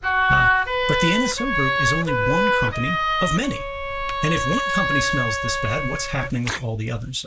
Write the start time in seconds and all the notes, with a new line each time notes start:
0.02 F#4
0.66 B4
1.36 C#5
2.06 B4
2.71 D#5
3.42 C#5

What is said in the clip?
Uh, but the NSO group is only one company of many. And if one company smells this bad, what's happening with all the others?